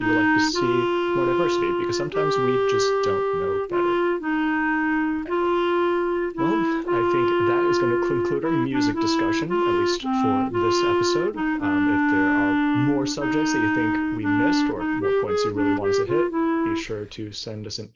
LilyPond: \new Staff \with { instrumentName = "clarinet" } { \time 4/4 \tempo 4 = 114 dis'4 f'2. | g'2. f'4 | dis'2 f'2 | e'4 f'2. |
e'8 d'8 e'4 f'4 c'4 | f'4. dis'8 d'2~ | d'4 dis'2 d'4 | dis'8 g'8 gis'8 d'8 g'8 f'8 e'4 | }